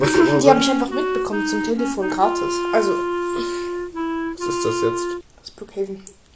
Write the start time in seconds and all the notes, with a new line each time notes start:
0.00 D#4
0.46 C#4
0.88 F#4
1.29 D#4
1.74 C#4
1.98 D#4
2.19 F4
3.92 E4
4.38 F4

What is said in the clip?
Was, Die habe ich einfach mitbekommen zum Telefon gratis. Also, was ist das jetzt? das ist Brookhaven.